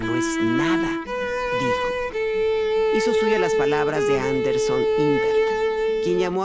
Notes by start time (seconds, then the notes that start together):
0.02 E4
1.06 B4
2.12 A4
3.93 G#4
4.21 A4